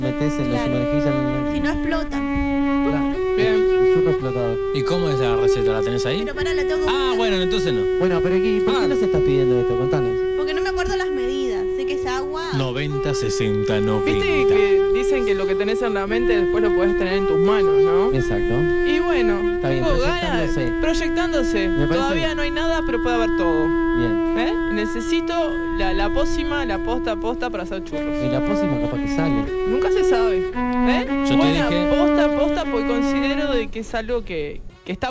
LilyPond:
\new Staff \with { instrumentName = "viola" } { \time 4/4 \tempo 4 = 57 d'2 cis'4 fis'4 | g'2 fis'2~ | fis'1~ | fis'16 g'2. f'8.~ |
f'16 g'4 f'2 e'8.~ | e'1~ | e'2~ e'8 d'4 cis'8 | fis'4 b8 cis'8 d'4 cis'4 | }